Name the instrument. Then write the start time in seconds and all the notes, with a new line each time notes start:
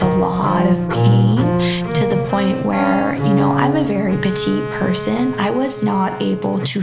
double bass
0.00 D#3
0.46 F3
0.92 A#2
1.40 F3
1.85 A#3
2.29 C4
2.72 C#4
3.18 C#3
4.11 G#3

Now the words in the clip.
a lot of pain to the point where, you know, I'm a very petite person. I was not able to